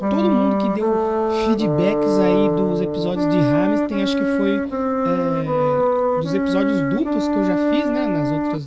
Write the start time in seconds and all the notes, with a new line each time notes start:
0.00 G3
0.79 A3
1.57 D3
3.14 D4
3.89 C#4
4.70 C4
5.45 B3
6.23 C#4
7.03 D4